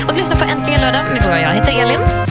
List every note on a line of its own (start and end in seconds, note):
0.00 0.59 G#2
0.00 1.15 C4
0.00 0.56 D#4
0.00 0.57 G#4
0.59 1.16 G#3
0.59 1.72 G#4
0.59 1.15 D#5
1.15 1.43 C#4
1.15 1.45 C#4
1.15 2.25 F5
1.43 1.71 C4
1.43 1.72 D#4
1.72 1.99 A#3
1.72 2.25 F4
1.72 2.00 C#5
1.99 2.25 G#3
1.99 2.25 C5